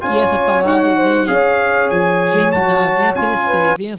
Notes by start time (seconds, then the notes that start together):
0.00 C#4 F4 C#5 G#5
0.64 D#4 F#4 F#5
0.96 C5
1.27 C#4 G#4 C#5 F5
1.90 F3 G#5
2.51 F#3 F#4 A5
3.15 C#4 F4 G#5
3.46 B4